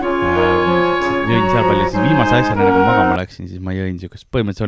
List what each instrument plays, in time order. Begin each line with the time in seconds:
0.00 bassoon C#3, clarinet F4, oboe C#5, flute G#5
0.33 bassoon D#3
0.65 bassoon F3
0.98 bassoon C#3
1.26 bassoon F#3, clarinet F#4, flute A#5
1.59 bassoon F3
1.91 bassoon F#3, clarinet D#4, oboe C5, flute G#5
2.24 bassoon G#3
2.55 bassoon A#3, clarinet C#4, oboe A#4, flute F#5
2.84 bassoon C4, clarinet D#4